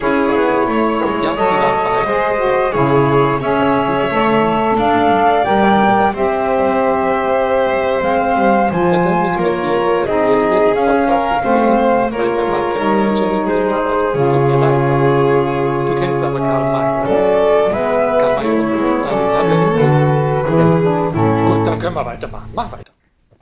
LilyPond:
<<
  \new Staff \with { instrumentName = "flute" } { \time 4/4 \tempo 4 = 88 cis''2 dis''2 | cis''4 e''2 f''4 | g''4 e''2~ e''8. f''16~ | f''8. gis''4 cis''4 dis''4 f''16~ |
f''4.~ f''16 cis''2 c''16~ | c''8. cis''2.~ cis''16 | e''4 d''4 e''4 cis''4 | d''8 cis''8 b'2 a'4 | }
  \new Staff \with { instrumentName = "violin" } { \time 4/4 gis'4 cis''2 c''4 | gis'4 cis''2 d''4~ | d''4 c''2.~ | c''4.~ c''16 ais'4 gis'4~ gis'16~ |
gis'16 ais'8 c''4 ais'2 gis'16~ | gis'1~ | gis'4 a'4 b'4 e'4 | a'2 gis'4 e'4 | }
  \new Staff \with { instrumentName = "saxophone" } { \time 4/4 e'2 a'4 gis'8 fis'8 | e'4 gis'4 a'2 | ais'4 g'2~ g'8. c'16~ | c'8. f'2 dis'4 cis'16~ |
cis'8. c'4 f'4 dis'4~ dis'16~ | dis'8. f'2.~ f'16 | cis'2 b4 a8 b8 | cis'4 fis'4 e'8 d'8 cis'4 | }
  \new Staff \with { instrumentName = "double bass" } { \time 4/4 cis'8 b8 a8 gis8 fis4 gis4 | cis4 cis'4 a4 d'4 | g4 c'2~ c'8. gis16~ | gis16 g8 f4 ais4 c'4 cis'16~ |
cis'8. a4 ais8 gis8 g4 gis16~ | gis8. cis2.~ cis16~ | cis4 fis4 gis4 a8 gis8 | fis8 e8 d4 e4 a,4 | }
>>